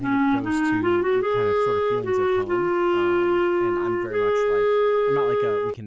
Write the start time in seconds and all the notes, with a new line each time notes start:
0.00 C#4
0.42 D#4
0.81 F4
1.02 F#4
1.21 G#4
2.02 F#4
2.46 F4
4.09 G#4